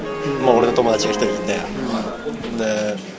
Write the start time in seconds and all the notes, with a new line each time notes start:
0.00 D#3 D#4 G#4 C#5
0.41 G4
0.82 G#3 G#4 C5